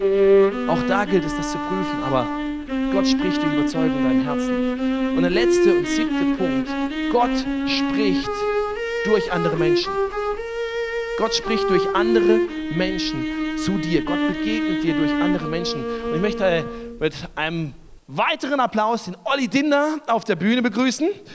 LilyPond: \new Staff \with { instrumentName = "viola" } { \time 4/4 \tempo 4 = 113 g4 b4 d'2~ | d'4 c'4 d'4 c'4 | b4 c'4 f'4 dis'8 cis'8 | c'8 cis'8 dis'8 c'8 cis'4. gis'8~ |
gis'8 ais'4 gis'8 f'8 g'8 gis'8 ais'8~ | ais'4. g'4 f'4 dis'8~ | dis'2~ dis'8 d'8 dis'4 | d'4 ais2. | }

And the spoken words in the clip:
Auch da gilt es, das zu prüfen. Aber Gott spricht durch Überzeugung in deinem Herzen. Und der letzte und siebte Punkt, Gott spricht durch andere Menschen. Gott spricht durch andere Menschen zu dir. Gott begegnet dir durch andere Menschen. Und ich möchte äh, mit einem weiteren Applaus den Olli Dinder auf der Bühne begrüßen.